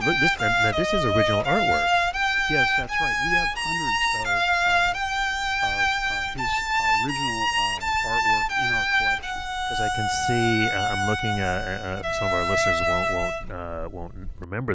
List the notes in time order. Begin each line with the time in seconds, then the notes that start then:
0.00 G5
0.39 F5
0.72 D#5
1.44 F5
2.13 G5
2.88 G#5
3.55 A#5
4.24 F5
4.93 G5
6.38 A5
7.08 A#5
7.80 A5
8.49 G5
9.22 F#5
12.02 E5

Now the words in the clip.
Look, this and now this is original artwork. Yes, that's right. We have hundreds of uh, of uh, his original uh, artwork in our collection. Because I can see, uh, I'm looking. Uh, uh, some of our listeners won't won't uh, won't remember